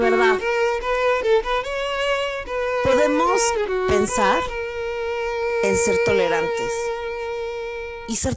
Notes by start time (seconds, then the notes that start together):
0.01 F#4
0.39 A#4
0.81 B4
1.22 A4
1.43 B4
1.63 C#5
2.46 B4
3.25 A#4
3.56 G#4
3.67 F#4
4.08 B4
4.48 A#4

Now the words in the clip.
verdad, podemos pensar en ser tolerantes. Y ser